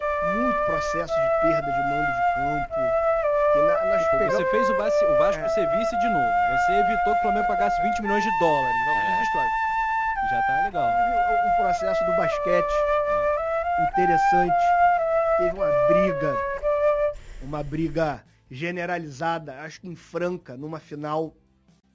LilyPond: \new Staff \with { instrumentName = "flute" } { \time 4/4 \tempo 4 = 112 d''2 e''4 f''4~ | f''4 e''4 d''4 e''4 | c''4 d''4 e''4 f''4~ | f''2. a''4~ |
a''2. g''4 | f''2 e''4 d''4~ | d''4 e''8 f''8 g''4 f''4 | e''4 d''4 cis''4 d''4 | }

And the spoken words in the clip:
muito processo de perda de mando de campo. Que na- nós Pô, pegamos... Você fez o, Vasco, o Vasco É. ser vice de novo. Você evitou que o Flamengo pagasse 20 milhões de dólares. Vamos É. história. Já tá legal. Teve um processo do basquete Ah. interessante. Teve uma briga, uma briga generalizada, acho que em Franca, numa final.